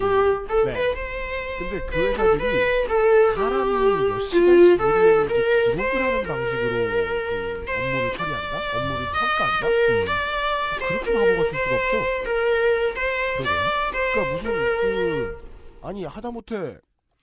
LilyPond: \new Staff \with { instrumentName = "viola" } { \time 4/4 \tempo 4 = 125 g'4 a'8 b'8 c''2 | b'8 a'8 b'4 a'4 g'4~ | g'4 f'4 a'4 ais'4 | c''4 ais'2. |
c''4 d''2 dis''4 | ais'4 d''4. c''8 ais'4 | c''4. ais'4. c''4 | d''4 c''4 ais'2 | }